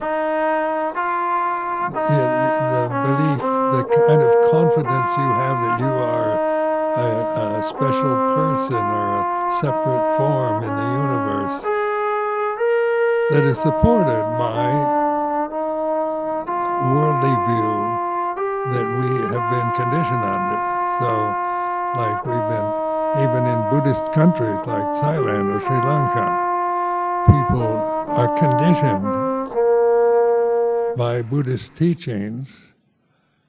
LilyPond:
\new Staff \with { instrumentName = "trombone" } { \time 4/4 \tempo 4 = 62 dis'4 f'4 dis'4 cis'8 c'8 | ais4 f'4 dis'2 | c'4 f'4 dis'4 cis'4 | gis'4 ais'4 dis'4 d'4 |
dis'4 f'2 g'4 | f'2. dis'4~ | dis'4. d'8 g'8 f'4.~ | f'8 dis'8 d'4 c'8 ais4. | }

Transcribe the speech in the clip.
the, the belief, the kind of confidence you have that you are a, a, special person or a separate form in the universe that is supported by worldly view that we have been conditioned under. So, like we've been, even in Buddhist countries like Thailand or Sri Lanka, people are conditioned by Buddhist teachings,